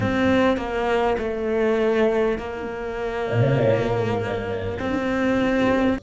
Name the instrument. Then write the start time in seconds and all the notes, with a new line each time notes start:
cello
0.00 C4
0.56 A#3
1.18 A3
2.38 A#3
4.79 C4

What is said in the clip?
om det. ja, her er jo den nye nyeste som vi har